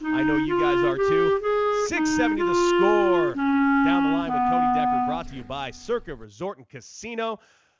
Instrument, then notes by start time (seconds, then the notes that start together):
clarinet
0.00 D#4
0.46 F4
0.95 G4
1.40 G#4
1.93 D#4
2.36 F4
3.33 C#4
4.25 B3